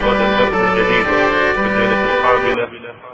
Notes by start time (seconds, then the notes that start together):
0.00 G3 G4 B4 D5
0.51 F#3 A4
0.77 B4
1.01 D3 G4 C5
1.31 F#4
1.55 G3 G4 B4
2.09 B3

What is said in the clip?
غدا درسا جديدا في الليلة القابلة